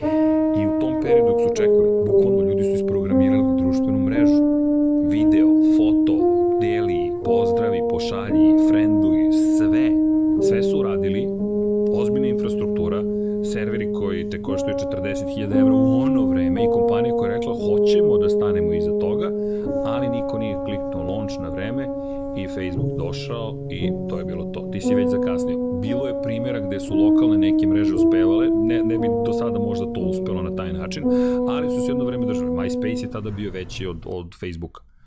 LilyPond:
\new Staff \with { instrumentName = "tuba" } { \time 4/4 \tempo 4 = 58 dis'4 ais8 gis8 g4 c'4 | d'4 dis'4 f'4 ais4 | dis'2 g4 gis4~ | gis2 cis'4 c'4 |
ais4 gis2 cis'4~ | cis'2 cis4 fis4 | b4 cis'4 dis'4 e'4 | ais4 fis4 b2 | }